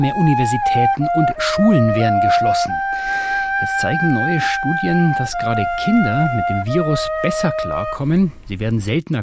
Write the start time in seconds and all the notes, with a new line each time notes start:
0.00 G#5
0.62 G5
1.00 F5
1.35 D#5
1.99 F5
2.66 G5
5.32 F5
6.65 D#5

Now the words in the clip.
mehr Universitäten und Schulen werden geschlossen. Jetzt zeigen neue Studien, dass gerade Kinder mit dem Virus besser klarkommen. Sie werden seltener